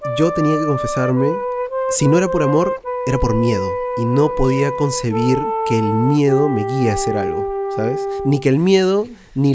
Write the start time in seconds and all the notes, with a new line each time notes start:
0.00 D5
1.12 B4
1.69 C5
1.96 B4
2.23 C5
2.83 B4
5.07 A4
6.22 G4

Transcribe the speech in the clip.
yo tenía que confesarme, si no era por amor, era por miedo. Y no podía concebir que el miedo me guíe a hacer algo, ¿sabes? Ni que el miedo, ni